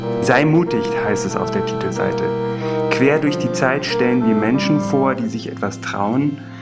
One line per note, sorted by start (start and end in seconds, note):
0.00 0.63 A#2
0.65 1.28 A#3
1.28 1.92 A3
1.94 2.58 A#3
2.58 3.23 D#3
3.23 3.87 F3
3.88 4.18 A#3
4.18 4.50 A3
4.52 5.16 G3